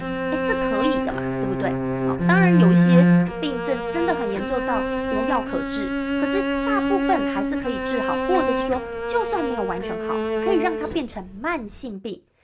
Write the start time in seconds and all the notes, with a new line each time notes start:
0.00 C4
1.11 C3
2.19 F3
3.27 A#3
4.39 C4
5.46 C#4
7.63 C4
8.73 A#3
9.81 A3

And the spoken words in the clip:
诶，是可以的嘛，对不对？好，当然有一些。病症真的很严重到无药可治，可是大部分还是可以治好，或者是说，就算没有完全好，可以让它变成慢性病，